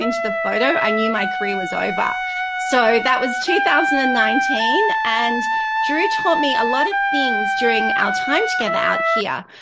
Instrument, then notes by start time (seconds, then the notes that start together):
trumpet
0.00 E5
1.14 F#5
3.46 G5
4.58 A5
6.90 G5
8.04 F#5
8.65 E5